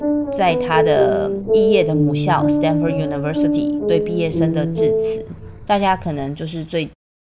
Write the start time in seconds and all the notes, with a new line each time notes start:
0.00 D4
0.24 C#4
0.48 B3
0.71 A3
0.94 G3
1.47 A3
1.90 D3
2.39 D4
2.85 C#4
3.33 D4
3.80 G#3
4.33 E3
4.75 A3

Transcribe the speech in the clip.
在他的毕业的母校 Stanford University 对毕业生的致辞，大家可能就是最